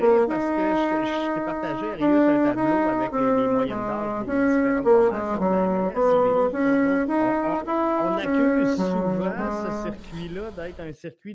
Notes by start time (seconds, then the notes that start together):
0.00 A#3
0.27 D#4
1.99 D4
2.55 D#4
3.11 C4
3.68 G#3
4.26 C#4
4.84 A#3
5.10 G#3
5.38 F#3
5.93 B3
6.51 C#4
7.07 D#4
7.66 E4
8.22 C#4
8.77 F#3
9.37 G#3